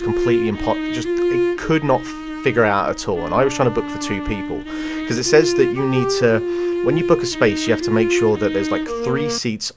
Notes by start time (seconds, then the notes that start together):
0.00 F4
0.53 D#4
1.04 F4
1.56 D#4
3.15 D4
4.65 D#4
5.25 F4
5.75 G4
6.29 F4
7.31 D#4
7.80 F4
8.36 D#4
8.86 A#3